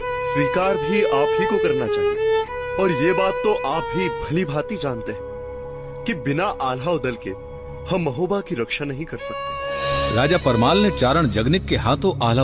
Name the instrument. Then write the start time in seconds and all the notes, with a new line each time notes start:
violin
0.00 B4
0.63 A4
1.85 G#4
2.16 A4
2.47 B4
3.71 A#4
4.31 B4
9.18 C#5
10.42 B4